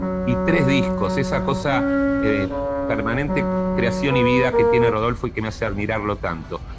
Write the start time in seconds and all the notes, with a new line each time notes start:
0.00 F#3
1.66 C#4
2.48 C#3
3.27 F#3
4.08 B3
4.51 A#3